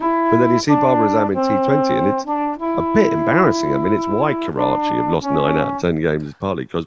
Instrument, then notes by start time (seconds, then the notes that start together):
saxophone
0.00 E4
0.65 D4
1.32 C4
2.24 D4
2.56 E4
4.52 D4
5.17 C#4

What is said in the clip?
But then you see Babar Azam in T20, and it's a bit embarrassing. I mean, it's why Karachi have lost nine out of ten games is partly because